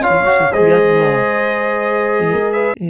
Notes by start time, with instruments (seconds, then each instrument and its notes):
0.00 tuba C#4, trombone F4, horn C#5, trumpet F5
0.25 trombone F#4
0.52 tuba G#3, trombone G#4, horn C5, trumpet D#5
2.31 horn A#4
2.52 horn B4, trumpet E5